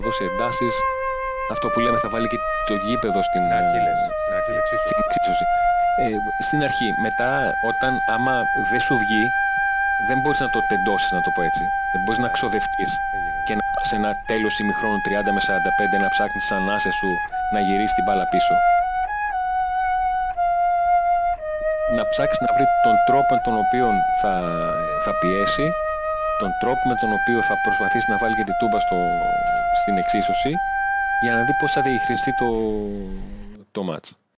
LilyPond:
\new Staff \with { instrumentName = "flute" } { \time 4/4 \tempo 4 = 59 c''4. d''8 dis''4 f''4 | dis''4 f''4 g''2~ | g''1~ | g''2 gis''4 g''4 |
gis''4 fis''4 f''8 fis''16 gis''16 fis''4 | f''4 dis''4 f''4 fis''4 | dis''2 fis''8 g''4. | f''2 g''2 | }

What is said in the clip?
δώσει εντάσεις. Αυτό που λέμε θα βάλει και το γήπεδο στην, στην αρχή. Λες, στην αρχή. Εξίσωση. Στην, εξίσωση. Ε, στην αρχή. Μετά, όταν άμα δεν σου βγει, δεν μπορείς να το τεντώσεις, να το πω έτσι. Δεν μπορείς να ξοδευτείς και να πας σε ένα τέλος ημιχρόνου 30 με 45 να ψάχνεις τι ανάσε σου να γυρίσεις την μπάλα πίσω. Να ψάξεις να βρεις τον τρόπο τον οποίο θα, θα πιέσει τον τρόπο με τον οποίο θα προσπαθήσει να βάλει και τη τούμπα στο, στην εξίσωση για να δει πώς θα διαχειριστεί το, το μάτς.